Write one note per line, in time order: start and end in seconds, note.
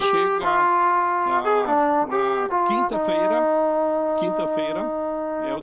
0.00 0.41 G4
0.44 1.44 F4
1.44 1.65 G#4
1.66 2.07 D4
2.10 2.50 G4
2.50 2.91 F4
2.91 5.61 D#4